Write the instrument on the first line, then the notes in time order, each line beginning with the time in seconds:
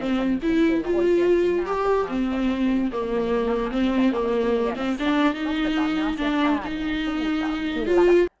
viola
0.00 C4
0.42 E4
0.85 F4
1.66 G4
2.08 C4
2.91 A#3
3.71 C4
4.12 A#3
4.76 C4
4.99 D4
5.34 D#4
6.17 D4
6.64 D#4
7.86 F4